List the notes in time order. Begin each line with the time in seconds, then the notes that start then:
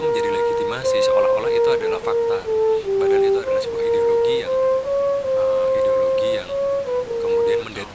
0.00 A#4
0.82 C5
1.42 A#4
1.79 A4
2.02 A#4
2.44 A4
2.83 G4
3.44 C5
3.64 A#4
4.43 C5
4.83 C#5
5.22 C5
6.46 C#5
6.85 B4
7.06 A#4